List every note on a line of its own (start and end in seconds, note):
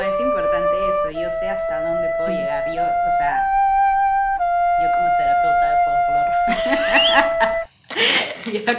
0.00 1.09 D5
1.14 2.75 E5
2.75 3.29 F5
3.29 4.38 G5
4.38 6.55 F5
6.55 7.64 E5